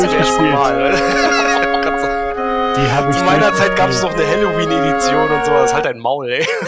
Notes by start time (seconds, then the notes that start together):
0.00 C4 G#4 D#5 G#5
0.58 C#4 C#5 F5
2.34 C4 D#5 F#5
2.91 C#4 C#5 F5
3.50 F#3 A#4 D#5
4.07 G#3 G#4 C5
4.65 C#4 C#5 F5
4.98 C4
5.25 A#3 A#4 F#5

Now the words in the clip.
zum ersten. Mal. Die habe ich Zu meiner Zeit gab es noch eine Halloween-Edition und sowas. Halt ein Maul, ey.